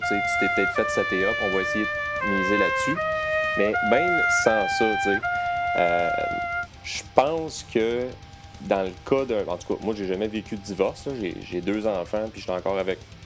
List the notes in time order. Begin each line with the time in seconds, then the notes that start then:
0.01 F5
0.74 D5
2.20 C5
2.95 D#5
3.72 F5
4.45 G5
5.22 F5
6.68 G5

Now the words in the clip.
tu sais, tu t'es peut-être fait setter up, on va essayer de miser là-dessus. Mais même sans ça, tu sais, euh, je pense que dans le cas d'un. En tout cas, moi, j'ai jamais vécu de divorce. J'ai deux enfants, puis je suis encore avec